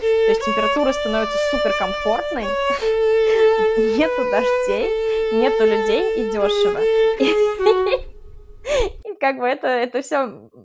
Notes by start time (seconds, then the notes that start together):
0.00 A4
0.40 C#5
0.79 D5
2.41 C#5
2.80 A4
4.00 B4
4.80 A4
6.39 G#4
6.77 A4
7.18 G#4
7.58 F#4